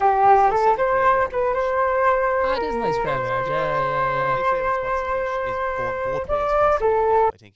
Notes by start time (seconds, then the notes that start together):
0.00 G4
0.50 A4
0.77 C5
1.32 B4
1.53 C5
2.55 A#4
3.06 C5
6.28 D5
6.80 A4